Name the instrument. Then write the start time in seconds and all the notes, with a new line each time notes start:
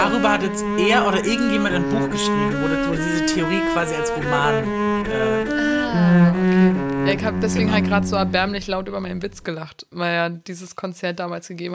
cello
0.00 C#4
0.40 G#3
1.25 C#4
1.70 C#3
2.10 G#3
2.51 C#4
2.96 D#4
3.38 E4
3.80 A#3
4.24 B3
4.42 A3
4.63 G#3
5.06 A3
5.46 D4
5.92 F3
6.33 F#3
6.75 C#3
7.18 F#2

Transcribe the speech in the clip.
darüber hat jetzt er oder irgendjemand ein Buch geschrieben, wo, das, wo diese Theorie quasi als Roman. Äh, Ah, okay. Ja, ich habe deswegen Genau. halt gerade so erbärmlich laut über meinen Witz gelacht, weil er dieses Konzert damals gegeben